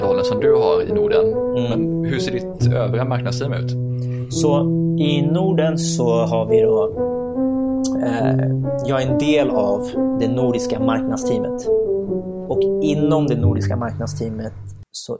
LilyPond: \new Staff \with { instrumentName = "tuba" } { \time 4/4 \tempo 4 = 139 b4 a4 gis8 a8 b4 | e4 fis4 b,2~ | b,2 e2~ | e2. a4 |
b4 c'2 c4 | cis'4 d'4 b4 c'4 | b4 c'4 b4 a8 g8 | fis4 g4 d4 g,4 | }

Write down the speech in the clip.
rollen som du har i Norden. Mm. Men hur ser ditt övriga marknadsteam ut? Så i Norden så har vi då, eh, jag är en del av det nordiska marknadsteamet. Och inom det nordiska marknadsteamet så